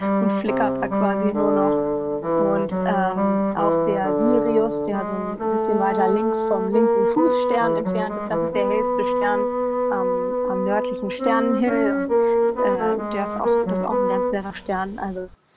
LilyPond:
\new Staff \with { instrumentName = "bassoon" } { \time 4/4 \tempo 4 = 134 g4 c4 g4 d4~ | d4 e4 fis4 g4 | e4 d2 gis4 | a2. ais4 |
b4 e8 fis8 gis8 e8 b4~ | b1~ | b4 c'4 cis'4 ais4 | b8 a8 gis4 ais8 fis8 b4 | }